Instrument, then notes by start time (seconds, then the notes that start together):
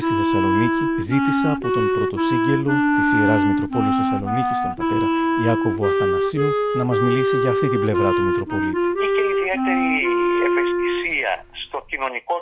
clarinet
0.00 E4
1.07 C#4
1.60 F#4
2.12 E4
2.64 D4
3.68 C4
4.22 B3
4.77 E4
5.79 G4
6.34 G#4
6.89 G4
7.90 F4
8.46 D#4
8.72 F4
8.94 G4
9.53 C4
10.01 F4